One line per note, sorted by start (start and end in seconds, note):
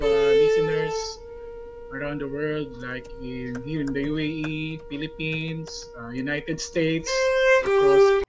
0.01 1.16 A4
1.16 7.06 A#4
7.06 7.64 C5
7.64 8.22 G4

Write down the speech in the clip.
uh, listeners around the world, like in here in the UAE, Philippines, uh, United States, across